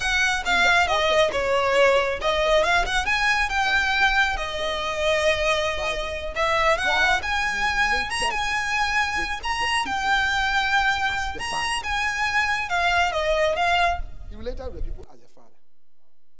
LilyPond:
\new Staff \with { instrumentName = "violin" } { \time 4/4 \tempo 4 = 137 fis''4 f''4 dis''4 cis''4~ | cis''4 dis''4 f''8 fis''8 gis''4 | g''2 dis''2~ | dis''2~ dis''8 e''4 fis''8~ |
fis''8 gis''2 ais''8 gis''4~ | gis''4. ais''4 g''4.~ | g''2 ais''4 gis''4~ | gis''4 f''4 dis''4 f''4 | }